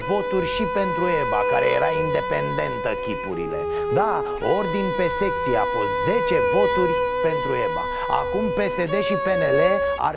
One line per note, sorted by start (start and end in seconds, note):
0.00 3.30 B4
3.30 4.41 G#4
4.41 8.85 B4
8.88 9.99 C#5